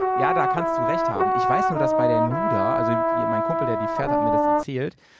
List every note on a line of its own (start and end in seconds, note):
0.00 0.57 F#4
0.57 1.15 E4
1.19 1.74 F#4
1.74 2.30 D#4
2.30 4.03 E4
4.05 4.63 D4